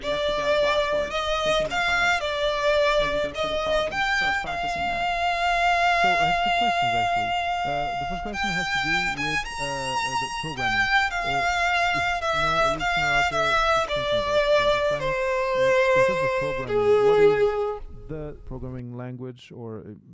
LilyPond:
\new Staff \with { instrumentName = "violin" } { \time 4/4 \tempo 4 = 108 d''2 dis''4 f''4 | d''2 dis''4 g''4 | f''1~ | f''2. g''4~ |
g''8 gis''8 ais''2 g''4 | f''2 e''4 f''4 | e''4 d''2 c''4~ | c''2 gis'2 | }